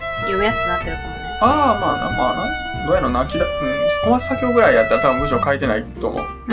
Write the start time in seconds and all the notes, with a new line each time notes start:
0.00 E5
0.86 F#5
3.31 D5
4.19 E5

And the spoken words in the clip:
読みやすくなってるかもね。ああ、まあな、まあな。どうやろな、木田、うん、小松左京ぐらいやったら多分文章書いてないと思う。